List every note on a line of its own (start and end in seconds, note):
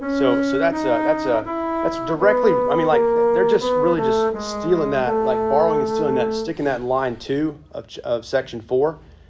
0.00 0.71 C#4
0.71 1.43 D#4
1.45 2.17 E4
2.19 2.89 B3
2.89 3.59 A#3
3.59 3.96 B3
3.96 4.32 A3
4.32 5.04 G#3
5.04 6.49 A3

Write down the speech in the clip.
So so that's a that's a that's directly I mean like they're just really just stealing that like borrowing and stealing that sticking that in line 2 of of section 4.